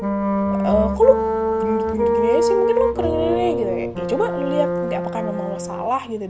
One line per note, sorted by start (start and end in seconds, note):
0.00 0.98 G3
1.00 1.97 A3
1.97 2.93 A#3
2.93 3.92 A#2
3.94 5.89 F3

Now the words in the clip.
e, kok lo gendut-gendut gini aja sih? Mungkin lo keren gini gitu. Ya. ya coba lo lihat nanti apakah memang lo salah gitu.